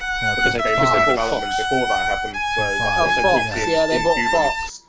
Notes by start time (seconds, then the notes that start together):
0.00 F#5
0.58 E5
1.18 F#5
2.33 G#5
3.51 A5